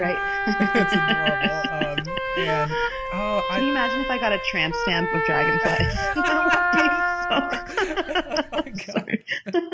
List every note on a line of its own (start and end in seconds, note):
0.00 2.04 G4
2.06 2.46 C5
2.46 2.66 A4
2.69 2.89 A#4
2.90 4.70 C5
4.70 4.90 A#4
4.91 5.93 A4
5.95 6.15 G4
6.15 7.78 F4